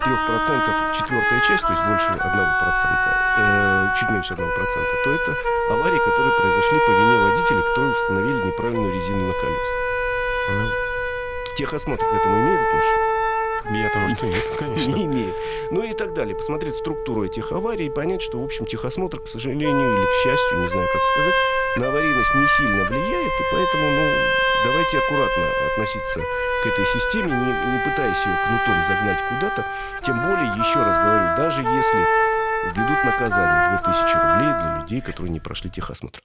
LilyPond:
\new Staff \with { instrumentName = "oboe" } { \time 4/4 \tempo 4 = 55 dis'4 gis'8 e'8 fis'2 | b'4 ais'2. | b'2. a'4~ | a'8 gis'8 a'2.~ |
a'2 b'4 c''4 | d''4 c''2. | b'4 g'2~ g'8 f'8 | e'4 a'4 g'8 f'8 e'4 | }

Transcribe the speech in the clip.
3% четвертая часть, то есть больше 1%, э, чуть меньше 1%, то это аварии, которые произошли по вине водителей, которые установили неправильную резину на колесах. Ну... Техосмотр к этому имеет отношение? Я думаю, что нет, конечно. Не имеет. Ну и так далее. Посмотреть структуру этих аварий и понять, что, в общем, техосмотр, к сожалению, или к счастью, не знаю, как сказать, на аварийность не сильно влияет, и поэтому, ну, давайте аккуратно относиться к этой системе, не, не пытаясь ее кнутом загнать куда-то. Тем более, еще раз говорю, даже если введут наказание 2000 рублей для людей, которые не прошли техосмотр.